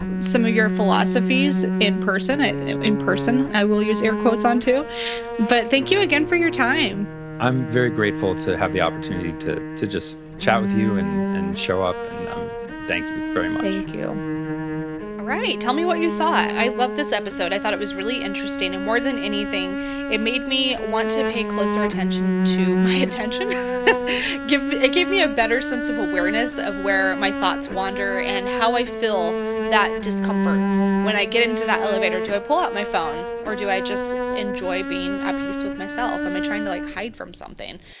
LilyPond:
\new Staff \with { instrumentName = "cello" } { \time 4/4 \tempo 4 = 52 fis2 cis4 gis4 | ais4 ais,4 dis2~ | dis4 g4 ais4 dis'4 | dis4 gis2 cis'4~ |
cis'2 a8 gis8 fis4 | b4 cis'4 d'4 cis'4 | b4 a4 g4 a4 | ais4 b4 cis'4 d'4 | }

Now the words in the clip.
some of your philosophies in person. In person, I will use air quotes on too. But thank you again for your time. I'm very grateful to have the opportunity to to just chat with you and and show up, and I'm thank you very much. Thank you. All right. Tell me what you thought. I love this episode. I thought it was really interesting. And more than anything, it made me want to pay closer attention to my attention. Give it gave me a better sense of awareness of where my thoughts wander and how I feel that discomfort when I get into that elevator, do I pull out my phone or do I just enjoy being at peace with myself? Am I trying to like hide from something?